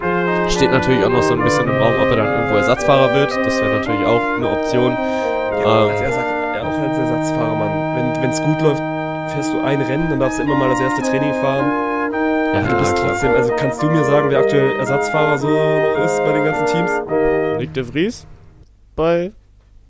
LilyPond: <<
  \new Staff \with { instrumentName = "trumpet" } { \time 4/4 \tempo 4 = 109 c''4 b'4 c''8 d''8 dis''4 | f''4 g''4 dis''4 f''4 | g''2 f''2 | g''1~ |
g''2~ g''8 gis''8 ais''4 | gis''2 g''4 f''4~ | f''8 dis''8 d''4 dis''4 f''4 | dis''4 f''2 dis''4 | }
  \new Staff \with { instrumentName = "horn" } { \time 4/4 gis'4. g'4 b'8 c''4 | d''8 c''8 d''4 c''4 ais'4~ | ais'4 c''2 ais'4~ | ais'1~ |
ais'1 | c''4 ais'2 a'4 | ais'2. gis'4 | g'4 c''4 ais'8 gis'8 g'4 | }
  \new Staff \with { instrumentName = "trombone" } { \time 4/4 f'8 dis'8 d'4 dis'8 f'8 g'4 | gis'4 g'2 f'4 | dis'2. d'4 | dis'1~ |
dis'2. f'4 | dis'4 f'4 dis'4 c'4 | d'8 dis'8 f'4 ais8 dis'4 d'8 | dis'2 d'4 ais4 | }
  \new Staff \with { instrumentName = "tuba" } { \time 4/4 f2 dis8 d8 c8 c'8~ | c'4 b4 c'4 d'4 | dis'8 d'8 c'8 ais8 gis4 ais4 | dis1~ |
dis4 dis'2 d'4 | c'4 d'4 dis'4 f'4 | ais4. gis8 g4 gis8 ais8 | dis4 gis4 ais4 dis4 | }
>>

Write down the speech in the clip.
steht natürlich auch noch so ein bisschen im Raum, ob er dann irgendwo Ersatzfahrer wird. Das wäre natürlich auch eine Option. Ja, auch, Ähm. als ja, auch als Ersatzfahrer, Mann. Wenn es gut läuft, fährst du ein Rennen, dann darfst du immer mal das erste Training fahren. Ja, Aber du ja, bist klar. trotzdem, also kannst du mir sagen, wer aktuell Ersatzfahrer so noch ist bei den ganzen Teams? Nick de Vries bei